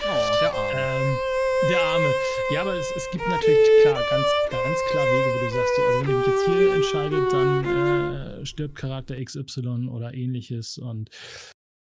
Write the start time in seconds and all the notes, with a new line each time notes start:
0.00 D5
0.52 C5
3.18 A#4
3.42 A4
3.94 D5
4.51 C5
5.51 B4
6.06 G4
7.11 F#4
7.64 F4